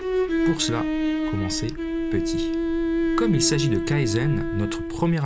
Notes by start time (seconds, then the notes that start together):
0.00 F#4
0.28 E4
0.57 D#4
1.76 E4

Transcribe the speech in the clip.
Pour cela, commencez petit. Comme il s'agit de Kaizen, notre première